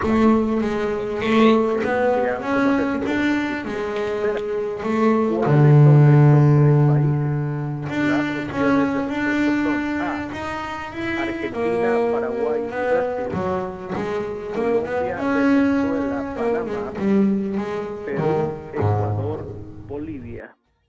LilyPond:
\new Staff \with { instrumentName = "double bass" } { \time 4/4 \tempo 4 = 99 a4 gis4 a4 b4 | cis'4 d'4 gis2 | a4 d2.~ | d4 d'4 cis'4 d'4~ |
d'4 dis'4 e'4 ais4~ | ais4 b4 fis4 gis4 | ais8 b8 cis'2 ais8 gis8 | g4 gis4 dis4 gis,4 | }